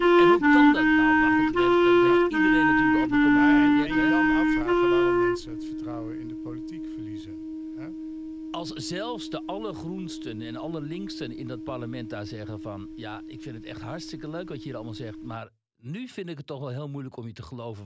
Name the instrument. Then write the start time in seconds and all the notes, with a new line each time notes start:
clarinet
0.00 F4
0.39 D4
0.74 D#4
1.53 F4
2.30 D#4
3.09 D4
3.87 D#4
4.64 F4
5.38 D#4